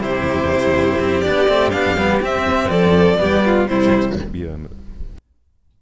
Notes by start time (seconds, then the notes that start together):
0.00 C3 E4 G4 C5
0.99 C4
1.21 D4 D5
1.27 B3
1.48 A3 C4
1.70 B3 D4 F5
1.95 G3 B3
2.21 C4 E5
2.68 F3 A4 D5
3.17 G3 B3 G4
3.45 F4
3.66 C3 G3 E4 C5